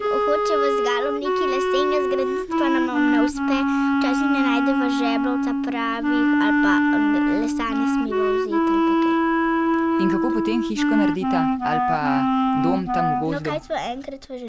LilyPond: \new Staff \with { instrumentName = "clarinet" } { \time 4/4 \tempo 4 = 145 gis'2. fis'4~ | fis'2 e'4 d'4 | cis'1~ | cis'2~ cis'8 d'4.~ |
d'2~ d'8 cis'4 fis'8~ | fis'8 e'2.~ e'8~ | e'2 d'4 c'4 | b4 c'2 b4 | }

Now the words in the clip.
hočeva z galom neki lesenega zgraditi, pa nam ne uspe, včasih ne najdeva žeblovca pravih, ali pa lesa ne smeva vzeti, ali pa kaj. In kako potem hiško naredita, ali pa dom tam v No, kaj smo enkrat že